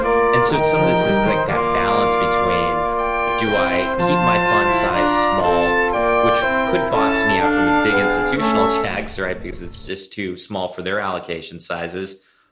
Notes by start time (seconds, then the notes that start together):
0.00 A#3 F4 A#4 D5
0.51 D#3 D#4 G5
0.76 F3
1.04 G3
1.24 D#3 C5
1.47 A#3 D5 F5
1.55 F4
2.98 G5
3.48 C4 E4 C5
3.97 F3 F4 A5
4.44 F4
4.68 E4
4.93 D4 D5 A#5
5.43 C4 A4 A5
5.92 A#3 D5 G5
6.41 C4 E4 C5
6.66 A#4
6.91 C#4 A4 A5
7.38 D4 F5
7.88 B3 G#4
8.36 A3 C#4 A4 E5